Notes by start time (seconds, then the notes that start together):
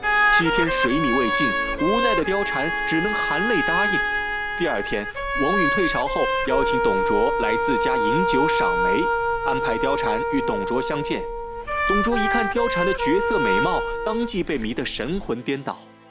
0.02 G#4
0.43 A#4
0.66 C5
0.88 C#5
1.77 C5
2.23 G#4
5.14 C#5
6.05 C5
6.48 A#4
11.66 D5
12.10 G4
12.55 C5
12.98 A#4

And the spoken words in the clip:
七天水米未进，无奈的貂蝉只能含泪答应。第二天，王允退朝后，邀请董卓来自家饮酒赏梅，安排貂蝉与董卓相见。董卓一看貂蝉的绝色美貌，当即被迷得神魂颠倒，